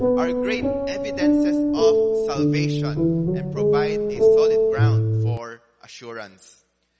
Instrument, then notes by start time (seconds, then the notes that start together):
tuba
0.00 B3
0.62 C#4
1.18 D4
1.77 A3
2.35 D3
2.96 E3
3.26 F#3
3.55 G#3
4.18 A3
4.77 A2